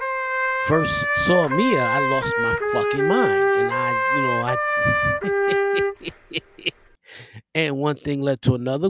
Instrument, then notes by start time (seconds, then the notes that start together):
trumpet
0.00 C5
0.71 D5
1.50 C5
2.22 A#4
2.60 G#4
2.97 G4
3.70 C5
4.47 D5
5.21 G4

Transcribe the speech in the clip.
first saw Mia, I lost my fucking mind. And I, you know, I and one thing led to another.